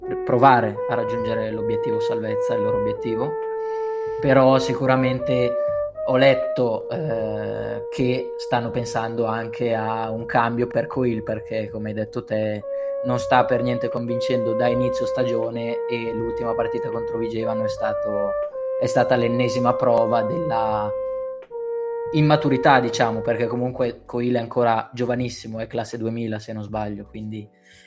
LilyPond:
\new Staff \with { instrumentName = "horn" } { \time 4/4 \tempo 4 = 81 fis'4 b'4 ais'4 b'4 | a'2 ais'8 c''8 d''4 | dis''4 ais'2.~ | ais'1~ |
ais'4 cis''2 c''4~ | c''4 ais'2~ ais'8 c''8 | d''4 c''2.~ | c''4 ais'2. | }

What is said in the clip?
provare a raggiungere l'obiettivo salvezza, il loro obiettivo, però sicuramente ho letto eh, che stanno pensando anche a un cambio per Coil perché come hai detto te non sta per niente convincendo da inizio stagione e l'ultima partita contro Vigevano è, stato, è stata l'ennesima prova della immaturità, diciamo, perché comunque Coil è ancora giovanissimo, è classe 2000 se non sbaglio, quindi